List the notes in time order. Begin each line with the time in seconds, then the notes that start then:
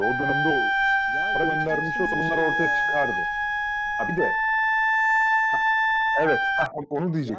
0.00 G5
1.68 G#5
4.17 A5
6.25 G5